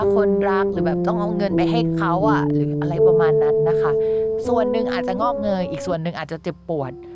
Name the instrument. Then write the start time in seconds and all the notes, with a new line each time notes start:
tuba
0.00 G3
0.75 F3
1.50 E3
2.19 D3
2.96 A3
4.44 B3
5.18 C#4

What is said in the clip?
คนรักหรือแบบต้องเอาเงินไปให้เขาอะหรืออะไรประมาณนั้นนะคะส่วนหนึ่งอาจจะงอกเงยอีกส่วนหนึ่งอาจจะเจ็บปวด